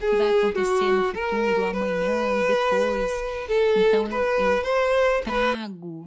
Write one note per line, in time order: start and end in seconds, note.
0.00 0.55 G#4
0.55 1.13 F#4
1.14 1.72 A#4
1.73 3.47 B4
3.47 4.06 A4
4.11 4.63 B4
4.63 5.22 C5
5.28 5.55 B4